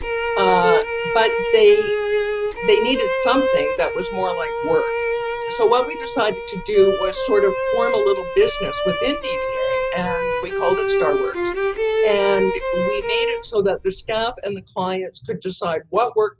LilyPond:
\new Staff \with { instrumentName = "violin" } { \time 4/4 \tempo 4 = 143 ais'4. a'8 ais'2 | gis'2 ais'4 c''4~ | c''4 ais'2.~ | ais'1 |
d''4 c''2. | d''2 c''2 | b'4 g'2 f'8 g'8 | a'4 ais'4 c''4 ais'4 | }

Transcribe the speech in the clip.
Uh, but they they needed something that was more like work so what we decided to do was sort of form a little business within DDA, and we called it Starworks. And we made it so that the staff and the clients could decide what work